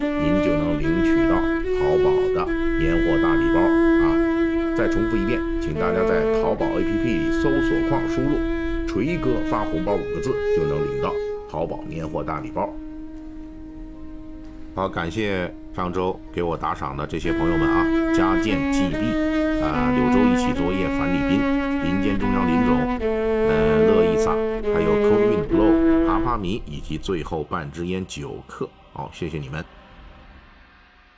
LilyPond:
\new Staff \with { instrumentName = "viola" } { \time 4/4 \tempo 4 = 73 d'4 e'4 fis'4 e'4~ | e'2. a4 | e'2. dis'4 | gis'2 dis'2~ |
dis'1~ | dis'4 e'4. cis'8 dis'4 | b4 cis'2 b4 | a2 gis4 e4 | }